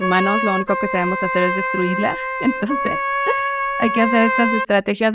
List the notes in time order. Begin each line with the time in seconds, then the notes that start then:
0.00 C#5
0.67 C5
2.67 C#5
3.99 C5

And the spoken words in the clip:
humanos lo único que sabemos hacer es destruirla. Entonces, hay que hacer estas estrategias